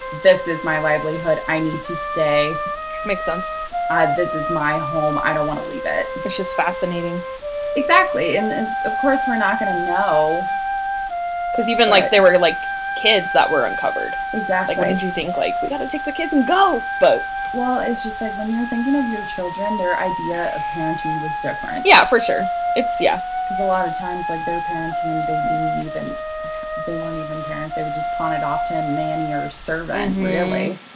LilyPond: \new Staff \with { instrumentName = "flute" } { \time 4/4 \tempo 4 = 65 c''2 d''4 dis''4 | f''8 dis''8 d''4 c''2 | d''4 g''2. | f''4 g''2.~ |
g''8 f''8 g''2. | gis''4 ais''4 gis''4. fis''8 | f''4 fis''4 gis''4 f''4 | dis''2 f''2 | }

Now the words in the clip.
this is my livelihood. I need to stay. Makes sense. Uh, this is my home. I don't want to leave it. It's just fascinating. Exactly. And of course, we're not going to know Because even Right. like there were like kids that were uncovered. exactly. Like, wouldn't you think like we got to take the kids and go? But well, it's just like when you're thinking of your children, their idea of parenting was different. yeah, for sure. It's yeah. Because a lot of times, like their parenting, they didn't even, they weren't even parents. They would just pawn it off to a nanny or servant, Mhm. really.